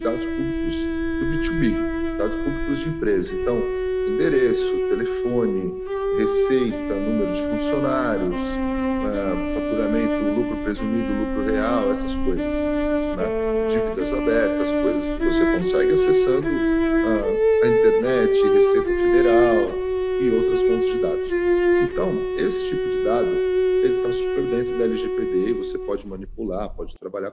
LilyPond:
\new Staff \with { instrumentName = "viola" } { \time 4/4 \tempo 4 = 74 e'1 | fis'2.~ fis'16 g'8.~ | g'16 d'2 c'4 d'8.~ | d'4~ d'16 c'2 d'8.~ |
d'16 a4 d'4. e'8 fis'8.~ | fis'16 e'4 a'4 g'4 f'8.~ | f'16 fis'2 f'8. fis'4~ | fis'1 | }